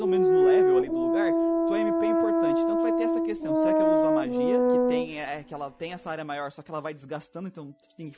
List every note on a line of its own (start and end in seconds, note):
0.00 0.85 F#4
0.86 3.40 E4
3.40 4.24 D#4
4.24 5.08 B3